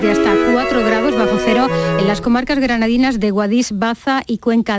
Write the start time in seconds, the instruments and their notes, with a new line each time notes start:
0.00 cello C#4, viola E4, violin G#4 E5
0.30 cello B3
0.58 cello A#3, viola F#4, violin C#5
1.09 cello B3, violin B4 D#5
1.67 cello E3, viola G#4, violin C#5